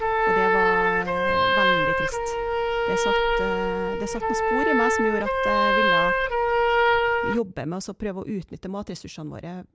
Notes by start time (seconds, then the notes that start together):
0.00 A4
1.06 C5
2.12 A#4
4.20 A4
5.24 C5
6.30 A#4